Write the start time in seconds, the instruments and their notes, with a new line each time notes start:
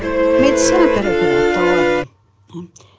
0.00 cello A3, viola E4, violin C5
0.51 violin B4
1.00 cello D4, viola F4, violin A4 F5
1.54 violin B4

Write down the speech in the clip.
Medicina perioperatória né,